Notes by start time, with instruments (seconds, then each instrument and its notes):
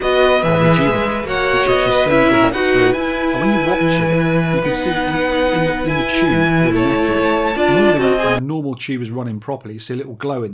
0.00 cello B3, viola F#4, violin B4 D#5
0.42 cello E3, viola G#4, violin E5
0.85 cello G#3
1.23 cello A#3, viola F#4, violin C#5 F#5
1.67 cello B3, violin D#5
1.88 violin B4
2.09 cello C#4, viola E4, violin E5
2.30 violin A#4
2.52 cello D#4, viola F#4, violin B4 F#5
2.93 viola E4, cello E4, violin G#5
3.79 cello E3
4.62 cello B3, viola D#4, violin F#5
5.84 viola E4, cello E4, violin G#5
6.31 cello E3
6.71 cello A3, violin C#5 A5
7.55 cello D4, viola F4, violin D5
7.96 cello C4, viola F#4, violin D#5
8.17 viola G#4, violin G#5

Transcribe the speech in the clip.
I'll rejuvenate them, which actually sends the volts through. And when you watch it, you can see in in the in the tube where the neck is. Normally, when when a normal tube is running properly, you see a little glow in